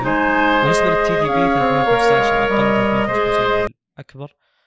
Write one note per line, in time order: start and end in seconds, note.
0.00 1.27 G#3
0.00 0.61 D#4
0.00 1.23 C5
0.00 0.64 G#5
0.64 1.86 G#4
0.64 1.26 D#5
1.23 1.58 C#4
1.23 3.07 C#5
1.23 2.48 F5
1.58 1.85 C4
1.85 2.15 A#3
1.85 3.09 A#4
2.17 2.48 G#3
2.48 3.09 G3
2.48 3.67 D#5
3.07 3.67 G#3
3.07 3.67 G#4
3.07 3.67 C5